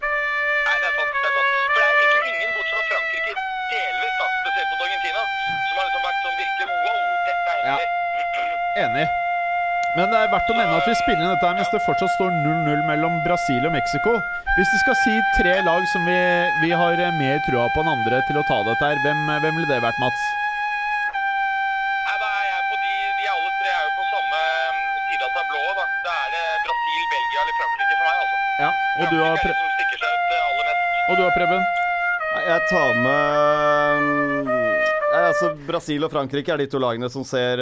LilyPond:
\new Staff \with { instrumentName = "trumpet" } { \time 4/4 \tempo 4 = 54 d''4 cis''8 d''8 e''4 fis''4 | g''2 f''2~ | f''1~ | f''4 g''4 gis''4 g''4~ |
g''4 gis''2 g''4~ | g''2.~ g''8 gis''8 | ais''4 g''2 f''4~ | f''4 dis''4 d''4 dis''8 d''8 | }